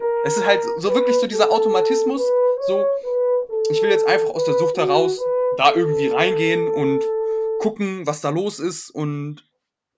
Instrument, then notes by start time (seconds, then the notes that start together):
horn
0.00 A#4
0.87 B4
1.30 A4
2.15 B4
2.56 C#5
3.03 B4
3.49 A4
4.33 B4
4.74 F#4
5.17 B4
5.64 A4